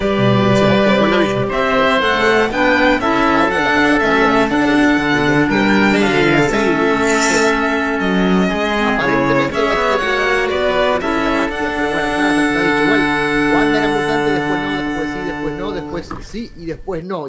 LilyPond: <<
  \new Staff \with { instrumentName = "violin" } { \time 4/4 \tempo 4 = 120 d''2. e''4 | fis''4 g''4 e''4 fis''4 | e''4 fis''2 g''4 | f''4 e''2. |
dis''2 cis''4 e''4 | fis''4 d''4 e''4 fis''4~ | fis''1~ | fis''1 | }
  \new Staff \with { instrumentName = "oboe" } { \time 4/4 b'2. c''4~ | c''4 b'4 a'2~ | a'2. ais'4 | a'1~ |
a'4 gis'2 cis''4~ | cis''4 b'4 a'2~ | a'1~ | a'1 | }
  \new Staff \with { instrumentName = "clarinet" } { \time 4/4 g'1 | a'4 d'4 e'4 d'4 | cis'4 d'2.~ | d'4 cis'2.~ |
cis'4. c'8 e'4 gis'4 | fis'2 e'4 d'4~ | d'1~ | d'1 | }
  \new Staff \with { instrumentName = "cello" } { \time 4/4 g2. c'4 | a4 b4 cis'4 d'4 | a4 d'4 d4 g4 | d4 a2. |
fis4 gis4 cis4 cis'8 b8 | ais4 b4 cis'4 d'4~ | d'4 d2.~ | d1 | }
>>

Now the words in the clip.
de WandaVision. Ojo, eh, porque parece que a Miss Marvel, a Kamala Khan, le van a sacar el, origen inhumano. Sí, sí. Aparentemente va a tener un origen con, que ver con la magia, pero bueno, nada está dicho. Igual, Wanda era mutante, después no, después sí, después no, después sí y después no.